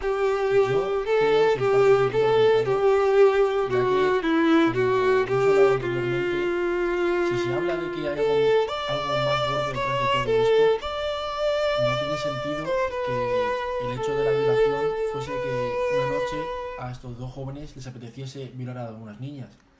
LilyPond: \new Staff \with { instrumentName = "violin" } { \time 4/4 \tempo 4 = 114 g'2 a'4 g'4 | a'4 g'2 fis'4 | e'4 fis'4 g'4 f'4~ | f'2.~ f'8 a'8~ |
a'8 d''2 cis''4 a'8~ | a'8 d''2.~ d''8 | c''8 b'2 a'4.~ | a'4 b'2. | }